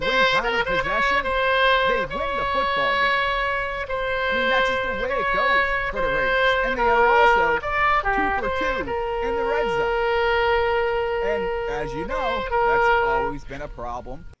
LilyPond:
\new Staff \with { instrumentName = "oboe" } { \time 4/4 \tempo 4 = 144 c''4 ais'8 c''8 cis''4 c''4~ | c''4 cis''2.~ | cis''4~ cis''16 c''2~ c''8.~ | c''16 cis''2 c''4.~ c''16~ |
c''16 ais'2 d''4 g'8.~ | g'16 c''4 ais'2~ ais'8.~ | ais'1~ | ais'4 c''4 ais'2 | }